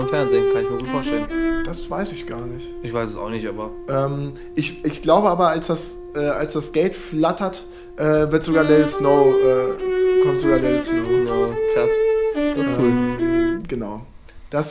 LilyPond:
\new Staff \with { instrumentName = "viola" } { \time 4/4 \tempo 4 = 141 g'2 c'8 d'8 e'4 | f'1~ | f'1~ | f'1~ |
f'1 | d'4 g'2 fis'4~ | fis'8 e'8 d'8 e'8 fis'8 g'8 a'4~ | a'4 d'8 cis'8 b4 e'4 | }